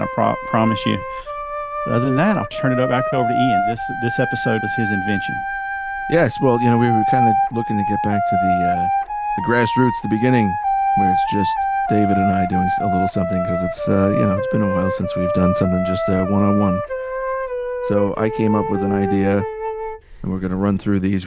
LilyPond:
\new Staff \with { instrumentName = "flute" } { \time 4/4 \tempo 4 = 96 c''2 d''2 | dis''4 f''4 g''2~ | g''2 gis''4 g''4 | gis''4 f''4 g''8 gis''8 ais''4 |
gis''4 g''4 a''8 g''8 f''4 | g''8 f''8 e''4 d''4 c''4 | d''4 e''4 d''4 c''4 | b'4 a'4 g'4 a'4 | }